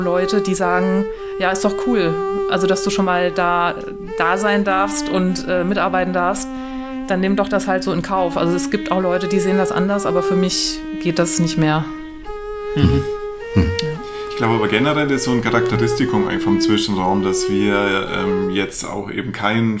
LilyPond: \new Staff \with { instrumentName = "viola" } { \time 4/4 \tempo 4 = 103 g'4 a'4 g'2~ | g'2. a'4 | d'4 c'2.~ | c'2 cis'4 dis'8 gis'8~ |
gis'4 g'4 dis'2~ | dis'4 gis'2 ais'4 | gis'2 ais'8 fis'8 gis'8 fis'8 | e'4 fis'2 gis'4 | }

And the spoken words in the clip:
Leute, die sagen, ja, ist doch cool, also dass du schon mal da da sein darfst und äh, mitarbeiten darfst. Dann nimm doch das halt so in Kauf. Also es gibt auch Leute, die sehen das anders, aber für mich geht das nicht mehr. Mhm. Mhm. Ja. Ich glaube aber generell ist so ein Charakteristikum eigentlich vom Zwischenraum, dass wir ähm, jetzt auch eben kein